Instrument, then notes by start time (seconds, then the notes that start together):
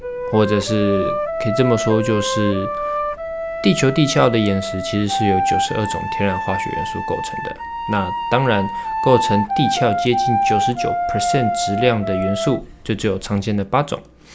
flute
0.00 B4
0.32 C5
0.65 D5
1.26 E5
1.89 C5
2.51 D5
3.16 E5
5.07 G5
5.66 A5
7.57 A#5
8.83 A5
9.48 G5
9.75 F5
10.11 G5
10.75 F5
11.98 E5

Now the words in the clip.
或者是可以这么说，就是地球地壳的岩石其实是由九十二种天然化学元素构成的。那当然，构成地壳接近九十九 percent 质量的元素，就只有常见的八种。